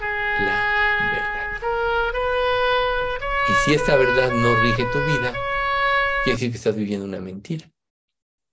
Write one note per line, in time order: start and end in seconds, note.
0.00 1.59 G#4
1.61 2.13 A#4
2.13 3.19 B4
3.21 3.74 C#5
3.76 4.28 B4
4.28 4.78 C#5
4.78 5.31 B4
5.33 6.37 C#5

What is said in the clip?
la verdad. Y si esta verdad no rige tu vida, quiere decir que estás viviendo una mentira.